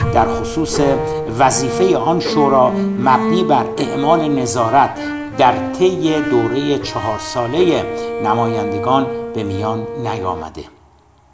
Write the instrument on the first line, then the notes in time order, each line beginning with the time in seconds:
double bass
0.00 A#3
0.77 D#3
1.50 A#3
2.28 A3
2.65 G3
3.02 A3
3.82 A#3
4.57 D#4
4.95 D4
5.32 C4
6.05 D4
6.83 D#4
7.62 A#3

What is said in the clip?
در خصوص وظیفه آن شورا مبنی بر اعمال نظارت در طی دوره چهار ساله نمایندگان به میان نیامده.